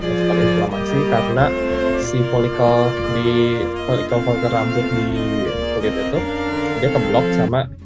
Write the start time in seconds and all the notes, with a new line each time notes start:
0.00 F3 F4 G#4 D5
0.69 G3 A#3 G4 D#5
1.35 A3 C4 F4 C5
2.04 A#3 D5
3.76 D#5
4.09 A3 C4 F5
5.15 D#5
5.46 A#3 D5
5.80 C4 D#5
6.14 D4 A#4 F5
6.47 D3
6.83 D#3 C4 A4
7.16 F3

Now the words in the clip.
respon inflamasi karena si folikel di folikel-folikel rambut di kulit itu dia keblok sama